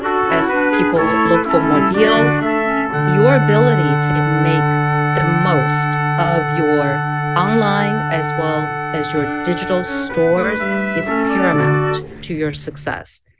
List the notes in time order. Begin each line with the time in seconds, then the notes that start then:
0.00 D4 F#4 A4
0.25 C#4 E4
0.47 B3 D4 B4
0.71 G#4
0.96 A3 E4 A4 C#5
1.33 B4
1.44 C#4 E4 A4
1.71 G3
1.92 F#3 D4 F#4 D5
2.16 D3
2.39 A3 A4 E5
2.64 C#4
2.88 D3 D4 F#5
9.13 D4
9.85 C#4
10.08 B3 B4
10.36 A3
10.58 G3 E5
11.06 A3 C#4 A4
11.28 D5
11.53 D3 F#4